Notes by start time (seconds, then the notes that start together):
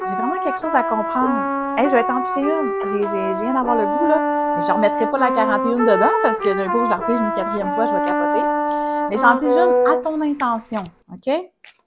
0.00 F#4
0.61 E4
1.24 C#4
1.83 F#4
2.42 G4
3.01 E4
3.65 D4
5.15 C4
5.78 A4
6.39 G4
6.67 F4
7.00 E4
7.61 D4
9.14 C4
9.42 B3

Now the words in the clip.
J'ai vraiment quelque chose à comprendre. Hey, je vais t'en une. J'ai viens d'avoir le goût, là. Mais je ne remettrai pas la 41 dedans parce que d'un coup, je la repige une quatrième fois, je vais capoter. Mais j'en pige une à ton intention. OK?